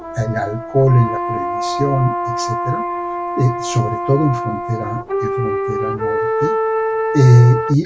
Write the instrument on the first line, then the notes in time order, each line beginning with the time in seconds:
trombone
0.00 E4
0.85 F4
5.09 G4
5.98 A4